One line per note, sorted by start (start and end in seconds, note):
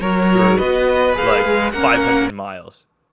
0.00 0.57 F#3
0.00 1.13 F#4
0.00 0.58 A#4
0.00 0.58 C#5
0.58 1.17 B3
0.58 1.72 B4
0.58 1.15 D#5
1.13 1.44 A#3
1.13 1.70 G#4
1.13 1.71 F5
1.44 1.73 G#3
1.71 2.30 A#3
1.71 2.30 C#4
1.71 2.30 A#4
1.71 2.28 F#5